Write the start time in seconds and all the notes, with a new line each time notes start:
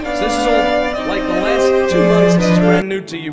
0.00 B3 D4 D5 F5
0.93 C4 D#4 D#5
1.43 G4 C5
1.89 F3 G#4 D5
2.36 D4 B4 D#5
2.61 A4 F5